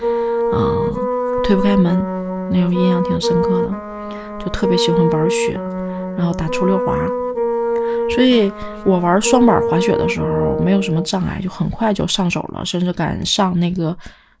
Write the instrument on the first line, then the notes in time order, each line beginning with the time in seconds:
bassoon
0.00 A#3
0.92 B3
1.84 F#3
2.71 B3
3.21 A#3
3.70 G#3
4.60 A#3
5.52 F#3
6.44 B3
7.34 A#3
8.30 G#3
9.22 A#3
10.15 D#3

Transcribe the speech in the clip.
啊，推不开门，那时候印象挺深刻的，就特别喜欢玩雪，然后打出溜滑。所以我玩双板滑雪的时候没有什么障碍，就很快就上手了，甚至敢上那个